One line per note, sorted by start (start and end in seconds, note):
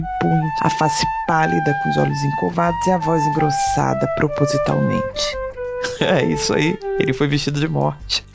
0.00 0.41 F#5
0.41 1.25 A5
1.25 2.08 G5
2.08 2.51 A5
2.56 2.99 A#5
2.99 3.37 A5
3.37 3.80 G5
3.83 4.26 E5
4.27 4.69 D5
4.69 5.12 C5
5.13 5.31 D5
5.31 5.52 C5
5.55 5.97 B4
5.98 6.79 A4
6.79 7.22 G4